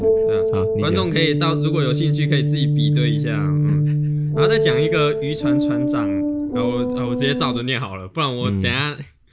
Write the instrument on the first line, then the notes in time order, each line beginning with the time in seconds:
tuba
0.00 A3
1.08 D3
4.34 A3
5.40 D4
6.52 B3